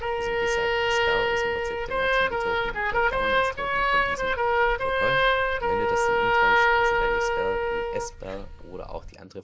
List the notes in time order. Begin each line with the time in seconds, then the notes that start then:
0.00 A#4
1.89 C5
2.30 A#4
2.74 G#4
2.93 A#4
3.10 C5
3.56 C#5
4.17 C5
4.36 A#4
4.79 C5
5.60 A#4